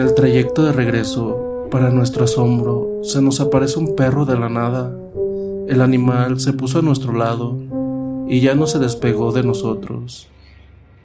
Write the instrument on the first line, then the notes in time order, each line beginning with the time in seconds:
tuba
0.02 A3
0.43 B3
0.83 C4
1.27 B3
1.73 C4
2.13 A3
2.56 G#3
3.40 A3
3.83 G3
4.27 F#3
5.15 G3
6.00 C3
7.70 C4
8.56 A#3
9.00 G#3
9.42 G3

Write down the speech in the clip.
el trayecto de regreso, para nuestro asombro, se nos aparece un perro de la nada. El animal se puso a nuestro lado y ya no se despegó de nosotros.